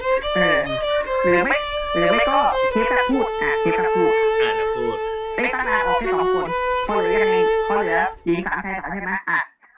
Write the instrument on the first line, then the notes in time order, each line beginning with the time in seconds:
violin
0.00 C5
0.22 D5
0.66 D#5
0.82 D5
1.05 C5
1.51 D5
2.51 C5
2.71 B4
3.12 A4
5.63 B4
6.04 F#4
6.46 B4
6.89 A4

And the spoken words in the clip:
เออหรือไม่หรือไม่ก็เทปนักพูดอะเทปนักพูด อ่านนะพูดได้ตั้งนานออกแค่สองคนพอเหลือยังไงพอเหลือหญิงสามชายสามใช่ไหมอะ